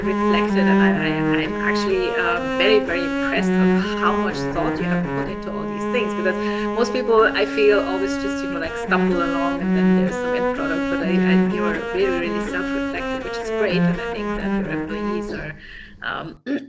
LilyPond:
\new Staff \with { instrumentName = "cello" } { \time 4/4 \tempo 4 = 125 gis4 g4 dis4 gis4 | ais4 c'4 cis'4 fis4 | gis4 cis8 dis8 f8 cis8 gis4~ | gis2. cis'4~ |
cis'2 ais8 fis8 cis'4 | fis4 b4 cis'4 fis4 | gis8 ais8 c'8 gis8 cis'4 c'8 ais8 | a8 f8 ais8 gis8 g8 dis8 gis4 | }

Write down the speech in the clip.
reflected, and I, I, am actually um, very, very impressed of how much thought you have put into all these things. Because most people, I feel, always just you know like stumble along, and then there's some end product. But I, I you're really, really self-reflective, which is great, and I think that your employees are um,